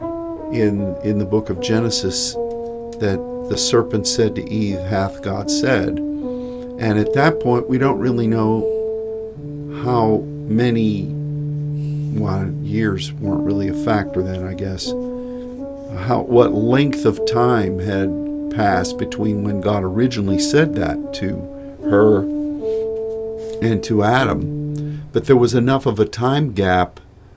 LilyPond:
\new Staff \with { instrumentName = "tuba" } { \time 4/4 \tempo 4 = 77 e'8 dis'8 cis'4 b4 ais4 | b2 cis'4 d'4 | b4 a4 g4 a4 | d1~ |
d4 d'4 cis'4 b4 | cis'4 d'4 a4 d'4 | b4 cis'4 d'4 cis'4 | d'4 a2 d4 | }